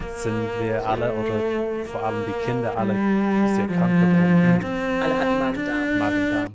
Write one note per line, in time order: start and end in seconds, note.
0.00 0.89 A#3
0.96 1.85 A3
1.85 2.77 A#3
2.77 3.68 G3
3.68 4.61 F3
4.62 5.54 C4
5.55 6.47 D4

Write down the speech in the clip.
Sind wir alle oder vor allem die Kinder alle sehr krank geworden. Mhm. Alle hatten Magen-Darm. Magen-Darm.